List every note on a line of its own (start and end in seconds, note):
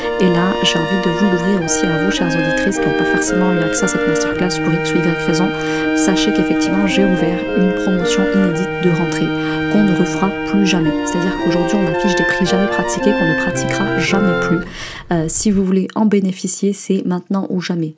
0.00 1.62 A#3
0.00 1.62 F4
0.00 1.63 D5
0.00 1.60 A#5
1.60 3.78 D#4
1.60 1.89 D#4
1.60 2.16 A#4
1.60 2.14 G5
1.89 2.16 D4
2.16 2.70 C4
2.16 2.70 C5
2.16 2.70 G#5
2.73 3.26 A#3
2.73 3.26 G4
2.73 3.26 G5
3.26 3.77 G#3
3.26 3.80 C5
3.26 4.35 F5
3.77 4.31 A#3
3.77 4.33 D4
3.77 6.91 A#4
4.31 5.80 D#3
4.31 7.98 D#4
4.31 7.45 G5
5.82 6.63 D#4
6.64 6.88 D4
6.88 7.15 C4
6.88 7.99 C5
7.17 7.44 A#3
7.45 7.99 G#3
7.45 8.52 F5
7.99 8.53 A#3
7.99 8.50 D4
7.99 11.39 A#4
8.50 10.13 D#3
8.50 10.80 D#4
8.50 10.82 G5
10.13 10.81 D#4
10.82 11.37 D4
10.82 11.36 F4
10.82 11.92 A#5
11.37 11.90 E4
11.37 11.92 G4
11.37 12.44 C5
11.90 12.44 F4
11.90 13.53 F4
11.90 12.45 A5
12.44 12.99 A#3
12.44 12.98 D5
12.44 12.70 G5
12.70 12.83 A5
12.84 12.97 A#5
12.98 13.52 C4
12.98 13.79 C5
12.98 13.53 A5
13.52 14.06 C3
13.52 14.06 E4
13.52 14.08 G5
13.81 14.07 A#4
14.06 14.62 F3
14.06 14.60 C4
14.06 14.61 A4
14.06 14.63 F5